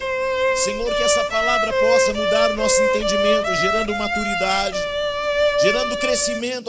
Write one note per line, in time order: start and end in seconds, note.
0.00 0.85 C5
0.86 1.29 D5
1.30 1.69 E5
1.69 2.12 C5
2.14 2.57 D5
2.57 3.00 C5
3.01 3.44 D5
3.44 3.87 E5
3.87 4.72 F5
4.72 6.41 D5